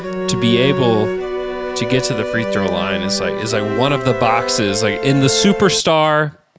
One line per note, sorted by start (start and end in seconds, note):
0.00 1.17 F#3
0.00 2.31 F#4
0.00 1.19 A#4
0.00 1.18 C#5
1.17 2.32 B3
1.17 3.49 B4
1.17 3.49 D5
2.32 3.48 G3
2.32 4.66 G4
3.49 4.04 C4
3.49 5.80 C5
3.49 4.64 E5
4.04 4.62 B3
4.64 5.79 A3
4.64 5.80 A4
4.64 5.80 F5